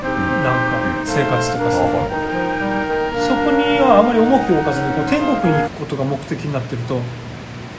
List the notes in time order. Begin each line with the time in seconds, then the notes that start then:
0.00 C4 D#4 G4 C5
1.05 A3 C5 F5
1.53 A#3 D4 A#4
2.08 D#3 D#4 G5
2.30 F3
2.59 G3
2.86 D#3
3.10 A#3 D4 F5
4.12 D#4 F#5
4.68 C#4
5.05 C5
5.16 G#3 F5
5.41 A#3 D4 G#4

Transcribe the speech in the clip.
なんかうん。生活とかさ、そこにはあまり重きを置かずにこう天国に行くことが目的になってると